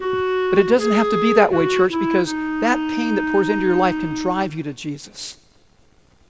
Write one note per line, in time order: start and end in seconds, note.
0.00 0.75 F#4
0.77 1.50 G#4
1.50 1.87 F#4
1.88 2.24 E4
2.24 4.49 D#4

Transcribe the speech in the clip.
But it doesn't have to be that way, church, because that pain that pours into your life can drive you to Jesus.